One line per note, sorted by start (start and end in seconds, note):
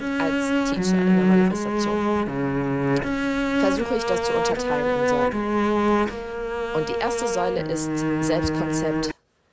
0.00 0.76 C#4
0.76 1.51 F#3
1.51 2.26 G#3
2.26 3.02 C#3
3.03 3.79 C#4
3.80 4.55 A#3
4.55 5.31 B3
5.32 6.08 G#3
6.09 7.58 A#3
7.58 9.10 D#3